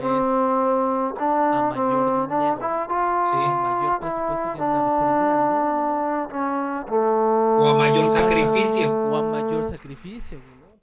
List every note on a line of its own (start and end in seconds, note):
0.00 1.14 C4
1.19 1.74 D4
1.74 2.28 C4
2.28 2.57 D4
2.60 2.89 E4
2.89 4.01 F4
4.01 4.57 E4
4.57 6.29 D4
6.29 6.86 C#4
6.88 9.73 A3